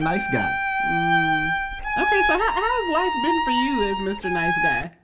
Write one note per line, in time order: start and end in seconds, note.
0.00 1.80 G5
1.84 2.38 G#5
2.38 4.18 A#5
4.23 4.83 G#5